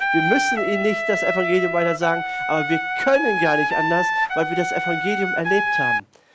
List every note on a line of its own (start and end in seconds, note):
0.00 0.56 G5
0.56 1.99 E5
2.01 3.13 F#5
3.13 3.70 G#5
3.70 4.28 A5
4.29 5.43 F#5
5.44 6.00 G#5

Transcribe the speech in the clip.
Wir müssen ihnen nicht das Evangelium weiter sagen. Aber wir können gar nicht anders, weil wir das Evangelium erlebt haben.